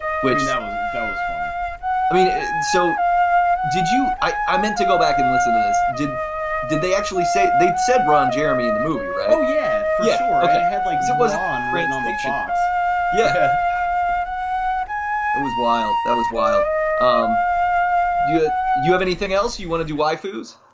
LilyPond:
\new Staff \with { instrumentName = "flute" } { \time 4/4 \tempo 4 = 101 dis''4 f''2 fis''4 | gis''4 f''4 fis''4 gis''4 | f''2 dis''2 | f''4 fis''4 dis''4 cis''8 dis''8~ |
dis''4 f''4 fis''4 gis''4~ | gis''4 f''2. | fis''4 gis''4 ais''4. d''8 | dis''4 f''2 fis''4 | }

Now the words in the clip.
which I mean that was that was funny. I mean, so did you? I, I meant to go back and listen to this. Did did they actually say they said Ron Jeremy in the movie, right? Oh yeah, for Yeah, sure. okay. And it had like it Ron written on the box. Yeah, Yeah. it was wild. That was wild. Um, you you have anything else you want to do? Waifus?